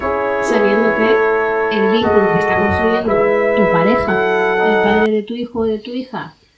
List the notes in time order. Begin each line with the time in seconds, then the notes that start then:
0.00 C#4 E4 G#4 C#5
0.50 B3
0.99 A3 A4
2.01 G#3 F#4 D#5
2.54 F#3
3.06 G#3 E4 B4 E5
4.06 F#3 A4 F#5
4.58 D#4